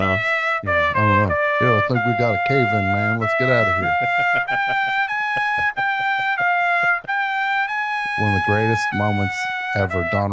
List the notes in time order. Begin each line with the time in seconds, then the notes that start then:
0.00 E5
0.66 D5
0.94 C5
1.28 D5
1.94 F5
3.20 E5
3.82 F5
4.47 G5
5.08 G#5
5.76 G5
6.37 F5
7.07 G5
7.67 G#5
8.92 F#5
9.89 E5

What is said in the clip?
off. Yeah, I don't know. Yeah, I think we got a cave in, man. Let's get out of here. One of the greatest moments ever. Don